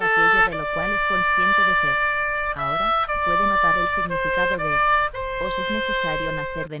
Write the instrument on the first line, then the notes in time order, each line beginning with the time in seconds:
oboe
0.00 A4
0.51 D5
2.57 E5
3.07 D5
4.09 C5
4.58 D5
5.13 C5